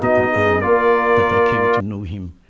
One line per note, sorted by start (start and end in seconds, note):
0.00 0.61 B3
0.00 0.61 D#4
0.00 0.30 F#4
0.00 0.60 D#5
0.31 0.60 G#4
0.60 1.80 A#3
0.60 1.80 F4
0.60 1.80 A#4
0.60 1.80 D5